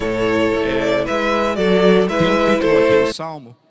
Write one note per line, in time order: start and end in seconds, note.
0.00 0.52 A2
0.00 1.55 E4
0.00 1.03 A4
0.00 0.77 C#5
0.54 1.06 A3
0.79 1.05 D5
1.04 1.57 G#3
1.04 1.56 B4
1.04 1.55 E5
1.55 2.08 F#3
1.55 2.07 F#4
1.55 2.09 A4
1.55 2.07 D5
2.08 2.60 G#3
2.08 3.12 E4
2.08 2.61 B4
2.08 2.60 E5
2.60 3.12 A3
2.60 3.12 A4
2.60 3.12 C5